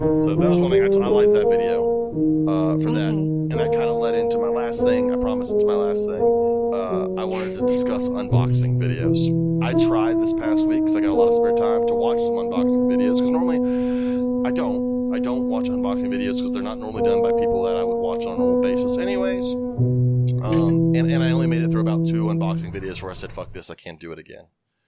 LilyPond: \new Staff \with { instrumentName = "tuba" } { \time 4/4 \tempo 4 = 85 dis8 f8 g8 gis8 ais4 dis4~ | dis4 ais4.~ ais16 b4 gis16~ | gis8. ais4 fis4 b4 b,16~ | b,8. e4 e'4 dis'4 ais16~ |
ais4.~ ais16 b2~ b16~ | b1 | ais2 b2 | b,4 e2. | }